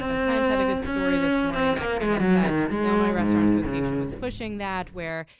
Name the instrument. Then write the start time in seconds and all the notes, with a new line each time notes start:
cello
0.00 C4
0.86 C#4
1.53 C4
1.77 A#3
2.01 G#3
2.20 F#3
2.47 D#3
2.70 G#3
3.16 G#2
3.64 C#3